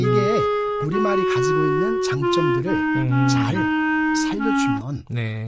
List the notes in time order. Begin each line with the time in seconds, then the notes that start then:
0.00 G#4
0.90 F#4
2.19 F4
2.62 D#4
3.06 C#4
3.52 D#4
4.36 C#4